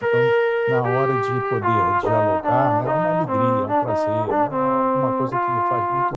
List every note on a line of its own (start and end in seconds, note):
0.01 0.83 A#4
0.84 1.62 G4
1.62 2.03 F4
2.05 2.43 D#4
2.43 2.84 D4
2.86 3.27 D#4
3.27 3.67 C4
3.68 3.87 D4
3.87 4.28 D#4
4.30 4.50 D4
4.51 5.31 C4
5.31 6.13 F4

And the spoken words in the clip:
então, na hora de poder dialogar, é uma alegria, é um prazer, é alguma coisa que me faz muito